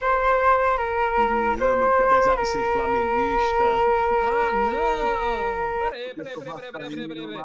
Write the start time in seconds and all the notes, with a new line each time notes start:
0.01 C5
0.77 A#4
1.60 C5
2.36 A#4